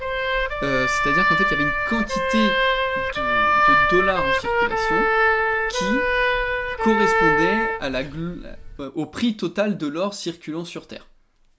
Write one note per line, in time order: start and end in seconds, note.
0.00 0.49 C5
0.49 2.06 D5
2.08 3.13 C5
3.14 4.14 D5
4.14 4.40 C5
4.43 4.69 A#4
4.70 5.73 A4
5.73 6.77 B4
6.78 7.82 A4